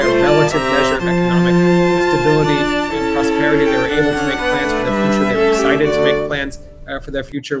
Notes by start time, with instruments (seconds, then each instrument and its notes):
0.00 cello A3, viola F4, violin C5 C6
0.18 violin A5
0.25 cello A#3, violin D5
0.49 cello C4, viola G4, violin E5 A#5
0.98 cello F3, viola F4, violin C5 A5
1.98 cello F4
2.42 cello D4, violin D5
2.89 cello C#4, viola E4, violin A4
3.64 violin G5
3.88 cello D4, viola D4, violin F#5
4.14 cello C#4
4.37 cello B3, violin B4
4.62 cello A3
4.85 cello G3, violin E5
5.33 cello A3, viola C#4, violin A4
5.57 violin G4
5.82 cello D3, viola A3, violin F#4 D5